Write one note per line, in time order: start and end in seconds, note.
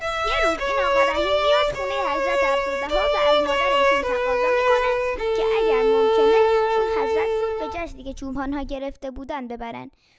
0.00 0.57 E5
0.59 1.14 C#5
1.14 1.71 D5
1.74 2.88 C#5
2.89 3.46 D5
3.46 4.02 C#5
4.02 5.16 B4
5.18 7.75 A4